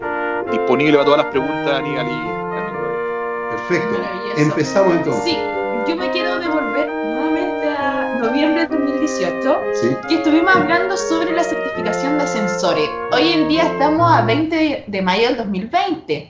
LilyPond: <<
  \new Staff \with { instrumentName = "trumpet" } { \time 4/4 \tempo 4 = 133 ais'4 f''2 g''4 | f''4. dis''8 d''2~ | d''2~ d''16 dis''4 f''8.~ | f''4~ f''16 dis''4 f''4 g''8.~ |
g''4~ g''16 gis''4 g''4 dis''8.~ | dis''2~ dis''16 f''4.~ f''16~ | f''16 cis''8. dis''4~ dis''16 f''4.~ f''16 | cis''2 c''4 ais'4 | }
  \new Staff \with { instrumentName = "horn" } { \time 4/4 f'2 ais'2~ | ais'4 a'4 ais'2~ | ais'2~ ais'8. a'8 ais'8.~ | ais'16 b'4 c''4 ais'4.~ ais'16~ |
ais'4~ ais'16 c''4 d''4 c''8.~ | c''2~ c''16 cis''4.~ cis''16~ | cis''2 c''2~ | c''8 ais'4. a'4 f'4 | }
  \new Staff \with { instrumentName = "trombone" } { \time 4/4 d'4 c'4 d'4 dis'4 | f'1~ | f'2~ f'16 dis'4 d'8.~ | d'4~ d'16 dis'8 gis'8 f'4 dis'8.~ |
dis'2~ dis'16 d'4 g'8.~ | g'4~ g'16 gis'2 ais'8.~ | ais'2 a'2 | f'4 fis'8 dis'8 c'8 cis'16 dis'16 cis'4 | }
  \new Staff \with { instrumentName = "tuba" } { \time 4/4 ais4 a4 ais4 dis4 | d8 dis8 f4 ais2~ | ais2~ ais16 c'4 ais8 gis16~ | gis16 g4 c'4 d'4 dis'8.~ |
dis'16 d'4 c'4 b4 c'8.~ | c'4~ c'16 gis4 cis'4 ais8.~ | ais16 gis8. fis4 f2 | ais4 dis4 f4 ais,4 | }
>>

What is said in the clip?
disponible para todas las preguntas, Aníbal y Carmen Gloria. Perfecto. Empezamos entonces. Sí, yo me quiero devolver nuevamente a noviembre de 2018, que estuvimos hablando sobre la certificación de ascensores. Hoy en día estamos a 20 de mayo del 2020.